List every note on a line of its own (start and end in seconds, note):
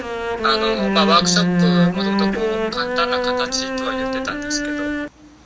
0.00 0.38 A#3
0.38 0.77 A3
0.78 1.17 G3
1.20 1.94 F3
1.94 2.33 G3
2.36 2.72 A3
2.72 3.49 B3
3.49 4.26 C4
4.30 5.08 D4